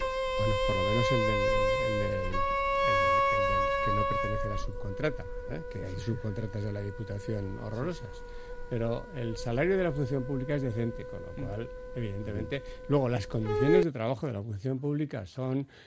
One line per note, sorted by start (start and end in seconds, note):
0.00 2.31 C5
2.33 4.63 C#5
4.63 13.45 B4
13.45 13.83 G#4